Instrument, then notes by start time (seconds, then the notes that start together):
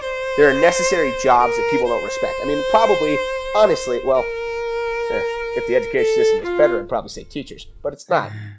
violin
0.00 C5
1.39 A#4
1.84 C5
4.14 A#4
5.96 A4
6.43 F4